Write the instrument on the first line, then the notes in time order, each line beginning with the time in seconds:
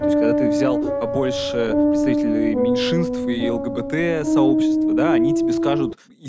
tuba
0.00 D4
0.83 C#4
1.69 D4
2.53 B3
3.39 C#4
4.23 D#4
5.06 E4